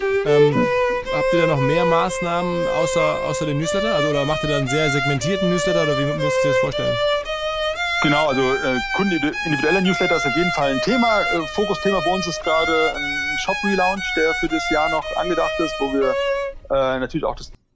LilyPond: \new Staff \with { instrumentName = "violin" } { \time 4/4 \tempo 4 = 116 g'8 a'8 b'4 c''4 b'4 | c''2. d''4 | dis''4 f''4 d''2 | c''4 d''4 dis''4 f''4 |
g''2 gis''4 f''4~ | f''8 dis''8 f''4 dis''2 | f''4 fis''4 gis''4 fis''4 | f''4 dis''2 cis''4 | }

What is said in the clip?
Ähm, hm. Habt ihr da noch mehr Maßnahmen außer, außer den Newsletter? Also, oder macht ihr da einen sehr segmentierten Newsletter oder wie musst du dir das vorstellen? Genau, also äh, kundenindividueller Newsletter ist auf jeden Fall ein Thema. Äh, Fokusthema bei uns ist gerade ein Shop-Relaunch, der für das Jahr noch angedacht ist, wo wir äh, natürlich auch das